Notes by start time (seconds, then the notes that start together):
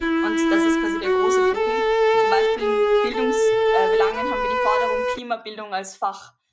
0.00 E4
1.03 F#4
1.54 A4
2.59 G#4
3.13 A4
4.13 B4